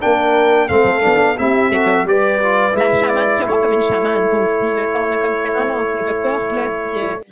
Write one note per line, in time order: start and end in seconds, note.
0.00 0.71 A#3
0.00 0.68 D4
0.00 0.67 A#4
0.00 0.68 G5
0.67 1.04 A3
0.67 1.01 C4
0.67 1.36 A4
0.67 1.37 F5
1.01 1.39 B3
1.01 1.35 D4
1.38 2.04 C4
1.38 1.72 E4
1.38 1.72 G4
1.38 2.07 E5
1.72 2.07 F#4
1.72 2.07 A4
2.04 2.73 G3
2.04 2.42 G4
2.04 3.45 B4
2.04 2.76 D5
2.42 2.71 F4
2.71 3.42 G#3
2.71 7.20 E4
2.71 3.08 E5
3.08 3.43 D5
3.45 7.23 A3
3.45 7.23 A4
3.45 7.23 C#5